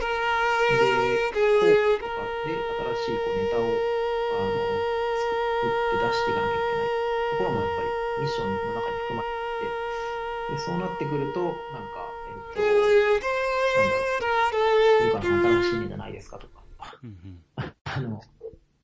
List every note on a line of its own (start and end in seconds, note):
0.00 1.32 A#4
1.33 1.99 G#4
2.00 12.55 A#4
12.55 13.20 G#4
13.21 14.20 C5
14.20 14.52 A#4
14.52 15.18 A4
15.22 15.88 F4